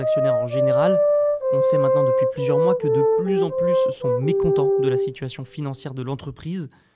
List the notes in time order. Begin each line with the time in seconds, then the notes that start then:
0.00 D#5
0.49 D5
1.40 C5
2.36 B4
2.79 A4
3.25 G4
3.48 C5
4.00 B4
4.21 G4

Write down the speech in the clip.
actionnaires en général. On sait maintenant depuis plusieurs mois que de plus en plus sont mécontents de la situation financière de l'entreprise,